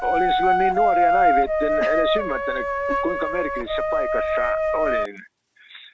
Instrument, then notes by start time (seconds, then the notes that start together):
flute
0.00 F#5
0.73 F5
1.46 D#5
2.18 C#5
3.65 D#5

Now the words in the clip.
olin silloin niin nuori ja naivi, että en edes ymmärtänyt, kuinka merkillisessä paikassa olin.